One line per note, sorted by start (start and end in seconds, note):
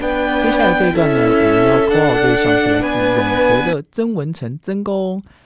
0.00 0.94 B3
0.00 0.91 D4
0.00 0.93 B4
0.00 0.95 G5
0.91 1.88 C#4
0.91 1.85 E4
0.91 2.80 A4
0.91 1.89 E5
1.88 2.82 D4
1.88 3.73 D4
1.88 2.82 F#5
2.80 3.73 B3
2.80 3.73 B4
2.80 3.73 G#5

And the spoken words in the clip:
接下来这一段呢，我们要 call 对象是来自永和的曾文成曾公。